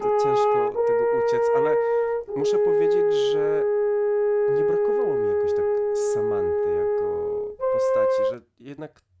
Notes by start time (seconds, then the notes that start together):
0.00 G#4
0.74 A#4
2.28 G#4
7.59 C5